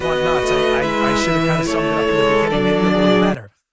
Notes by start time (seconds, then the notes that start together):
0.00 B3 F#4 B4 D#5
0.41 A3
0.82 G#3 E4 E5
1.26 E3
1.66 A3 A4 C#5
2.10 G#3
2.49 F#3 D4 D5
2.91 G#4